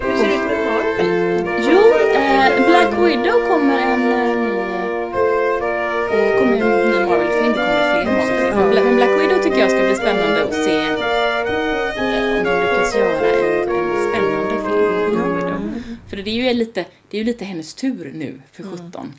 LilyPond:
<<
  \new Staff \with { instrumentName = "trumpet" } { \time 4/4 \tempo 4 = 123 c''2. d''4 | dis''4 f''4 d''2~ | d''2~ d''8 c''4 d''8~ | d''8 dis''4 f''4 d''4 f''8~ |
f''8 dis''4 d''2 dis''8~ | dis''8 f''4 fis''4 f''4 fis''8~ | fis''8 gis''4 f''4 dis''8 f''8 dis''8 | cis''2 c''4 cis''4 | }
  \new Staff \with { instrumentName = "violin" } { \time 4/4 g'4 a'2 ais'4~ | ais'4 c''4 ais'2~ | ais'2~ ais'8 c''4 ais'8~ | ais'4. c''4 ais'4 d''8~ |
d''8 c''4 b'2 c''8~ | c''8 d''4 dis''4 d''4 dis''8~ | dis''4. cis''4 c''4. | ais'2 gis'2 | }
  \new Staff \with { instrumentName = "horn" } { \time 4/4 e'2 f'2 | g'4 f'2.~ | f'1~ | f'8 g'4 f'4. dis'8 d'8~ |
d'8 dis'8 f'8 g'2~ g'8~ | g'8 gis'4 ais'2~ ais'8~ | ais'8 gis'2 ais'8 f'4~ | f'4 dis'2 cis'4 | }
  \new Staff \with { instrumentName = "tuba" } { \time 4/4 c'4 a4 f4 ais4 | a8 g8 a4 ais2~ | ais2~ ais8 a4 ais8~ | ais8 a8 g8 a4 ais4 b8~ |
b8 c'4 g2 c'8~ | c'8 ais8 gis8 dis'4 ais4 dis'8 | cis'8 c'4 cis'8 b8 ais8 a4 | ais8 gis8 g4 gis8 fis8 f4 | }
>>